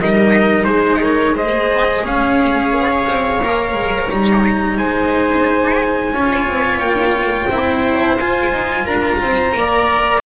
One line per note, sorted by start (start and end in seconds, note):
0.00 0.65 G3
0.00 1.35 D#4
0.00 0.66 A#4
0.00 0.64 D#5
0.64 2.01 G#3
0.64 1.00 G#4
0.64 0.98 C5
1.01 1.35 A#4
1.01 1.35 C#5
1.35 3.39 G#4
1.35 2.03 C5
1.35 2.05 D#5
2.04 3.06 C#4
2.04 4.77 C#5
2.04 4.10 F5
3.07 3.41 C4
3.41 3.73 A#3
3.41 4.10 A#4
3.73 4.07 G#3
4.10 4.78 G3
4.10 6.13 D#4
4.10 4.77 A#5
4.77 6.12 G#3
4.77 6.13 C5
4.77 6.79 G#5
6.12 6.46 C#4
6.12 7.50 F4
6.12 7.47 C#5
6.47 6.78 C4
6.78 7.46 A#3
6.78 8.16 G5
7.47 8.18 C4
7.47 8.18 E4
7.47 8.84 C5
8.18 8.51 F4
8.18 9.51 F4
8.18 8.86 G#5
8.51 8.85 D#4
8.84 9.20 D4
8.84 9.18 A#4
8.84 10.20 A#5
9.20 9.53 C4
9.20 9.56 C5
9.51 10.20 A#3
9.51 10.19 A#4
9.51 10.20 D5